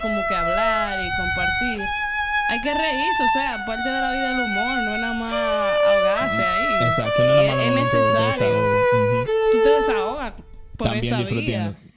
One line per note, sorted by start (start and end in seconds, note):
0.00 0.87 E5
0.87 1.75 F#5
1.77 2.64 G#5
2.64 3.52 A5
3.52 5.28 F#5
5.30 6.14 D5
6.14 7.03 E5
7.04 7.48 D5
7.50 8.37 C#5
8.37 9.25 B4
9.26 10.14 A4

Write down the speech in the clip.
como que hablar y compartir, hay que reírse, o sea, parte de la vida el humor, no es nada más ahogarse ahí. Mm, Exacto, no es nada más es de necesario. Tú te desahogas por También esa disfrutiendo, vía.